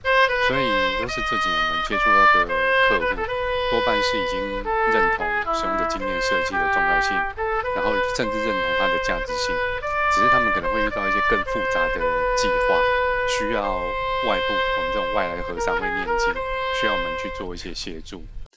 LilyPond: \new Staff \with { instrumentName = "oboe" } { \time 4/4 \tempo 4 = 110 c''8 b'8 c''4 dis''4. d''8~ | d''8 c''4 b'16 a'16 b'2~ | b'8 a'4 gis'8 e'4 c''4 | g'4. a'8 b'4 c''4~ |
c''4 b'4 d''4. c''8 | d''4 c''4 b'2~ | b'4 c''2.~ | c''8 ais'8 gis'8 ais'8 c''2 | }